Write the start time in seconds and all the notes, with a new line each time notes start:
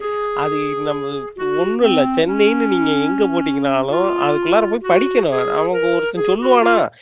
0.00 G#4
1.36 F#4
1.79 C4
2.24 C#4
3.89 F4
4.80 F#4
5.28 G#4
5.70 A#4
6.14 G#4
6.39 F#4
6.59 F4